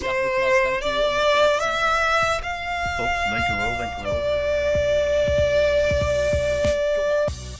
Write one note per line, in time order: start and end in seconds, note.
0.01 0.81 C5
0.81 1.60 D5
1.60 2.41 E5
2.43 4.05 F5
4.05 7.28 D5